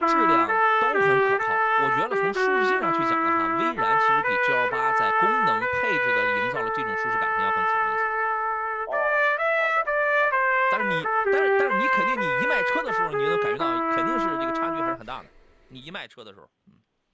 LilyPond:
\new Staff \with { instrumentName = "trumpet" } { \time 4/4 \tempo 4 = 128 e'4 a'4 g'4 a'4~ | a'8 g'8 fis'4 e'2 | a'4 b'4 a'2 | b'2 a'2~ |
a'2. d''4 | e''4 d''4 c''4 b'8 a'8 | g'4 c''4 b'4. a'8 | gis'4 e'2. | }